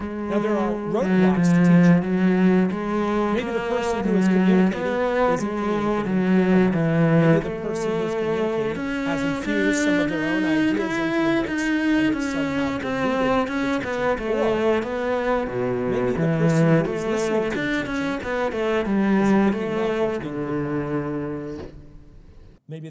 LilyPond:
\new Staff \with { instrumentName = "cello" } { \time 4/4 \tempo 4 = 89 gis4. fis8 f4 fis4 | gis4 ais4 fis4 b4 | gis4 fis4 e4 a4~ | a4 cis'4 d'4 dis'4 |
e'4 dis'4 cis'4 c'4 | cis'8 b8 a4 b4 b,4 | e4 a4 d'8 cis'8 b8 a8 | g4 a4 d2 | }